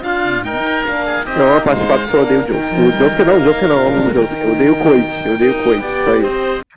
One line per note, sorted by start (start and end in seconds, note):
0.00 0.43 D4
0.00 0.41 F4
0.00 0.45 F4
0.00 0.44 F5
0.43 0.84 D#4
0.43 0.85 D#4
0.43 1.05 A#4
0.43 0.85 G5
0.84 1.26 A#3
0.84 1.23 D4
0.84 1.26 F5
1.05 1.24 G#4
1.23 1.47 C4
1.23 2.06 D#4
1.23 1.66 G4
1.23 1.64 D#5
1.48 1.68 A#3
1.64 2.08 G#3
1.64 2.07 C5
1.64 2.47 F5
2.07 2.50 A#3
2.07 2.48 D4
2.07 5.38 A#4
2.48 2.71 D#3
2.48 3.72 D#4
2.48 3.32 G5
2.71 2.91 F3
2.92 3.12 G3
3.12 3.33 D#3
3.32 3.74 A#3
3.32 4.15 F5
3.74 4.16 A#2
3.74 4.15 D4
4.15 5.39 D#3
4.15 5.38 D#4
4.15 6.22 G5
5.38 5.78 D#4
5.38 5.79 A#4
5.38 5.81 D#5
5.78 6.19 B3
5.78 6.63 G4
5.78 6.22 D5
6.21 6.62 C4
6.21 6.63 C5
6.21 6.63 D#5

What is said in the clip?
Uhum. Eu amo a parte 4, só odeio o Josuke. O Josuke não, o Josuke não, eu amo o Josuke. Eu odeio o Koichi, eu odeio o Koichi, só isso.